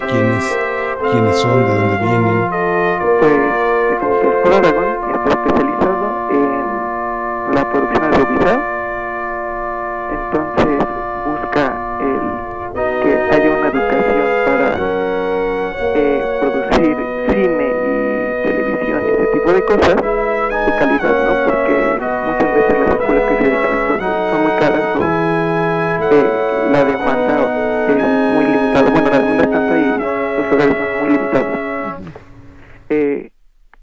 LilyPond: <<
  \new Staff \with { instrumentName = "trumpet" } { \time 4/4 \tempo 4 = 60 e''4 f''4. dis''8 d''4 | c''4 d''2.~ | d''1~ | d''8. dis''4 f''4 fis''4~ fis''16~ |
fis''8. dis''2.~ dis''16 | e''8 gis''8 fis''8 e''8 dis''4 e''4 | fis''4 gis''4 fis''2 | gis''4. fis''8 e''2 | }
  \new Staff \with { instrumentName = "horn" } { \time 4/4 c''2 ais'8 a'8 ais'4 | c''4 ais'2.~ | ais'1~ | ais'8. fis'4 b'4 ais'4 cis''16~ |
cis''8. b'2.~ b'16~ | b'4 cis''4 b'2 | a'4 gis'4 cis''4 b'8 a'8 | gis'1 | }
  \new Staff \with { instrumentName = "trombone" } { \time 4/4 g'4 c'4 f'2~ | f'1~ | f'1~ | f'8. dis'4 gis'4 cis'4 fis'16~ |
fis'1 | e'8 dis'8 cis'4 fis'4 b8 cis'8 | dis'4 e'2 dis'4~ | dis'2 cis'2 | }
  \new Staff \with { instrumentName = "tuba" } { \time 4/4 c'8 ais8 a8 g8 f4 ais4 | a4 ais2.~ | ais1~ | ais8. b8 ais8 gis4 fis4 ais16~ |
ais8. b2~ b16 a4 | gis4 ais4 b8 a8 gis4 | fis4 e4 a4 b4 | c'2 cis'2 | }
>>